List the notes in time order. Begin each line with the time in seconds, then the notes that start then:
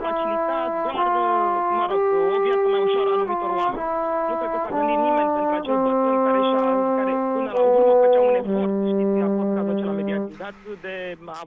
0.00 E4
0.96 F4
1.89 G4
3.26 F4
3.76 E4
4.71 D4
5.64 C4
7.50 B3
8.43 G3